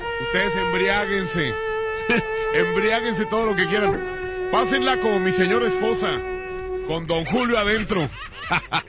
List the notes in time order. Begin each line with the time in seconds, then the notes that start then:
0.00 A#4
0.98 A4
3.45 G4
3.94 F#4